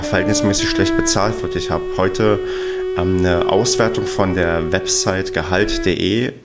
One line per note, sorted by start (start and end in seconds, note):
0.00 0.58 D4
0.58 1.17 E4
1.20 5.58 F#4
5.58 5.88 E4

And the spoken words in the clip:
verhältnismäßig schlecht bezahlt wird. Ich habe heute eine Auswertung von der Website gehalt.de